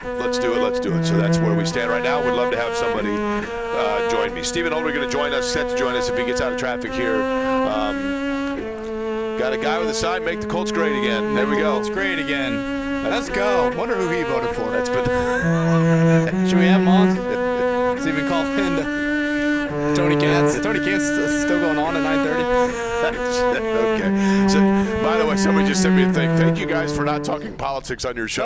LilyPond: \new Staff \with { instrumentName = "cello" } { \time 4/4 \tempo 4 = 70 b4 e4 b4 ais8 gis8 | ais4 b2. | c'4 cis'4 a2 | gis2 cis'4. b8 |
ais4 b4 e4 fis4 | b4 cis'4 d'4 d4 | d'4. cis'8 b8 ais8 b8 a8 | g4 a8 g8 fis8 e8 d4 | }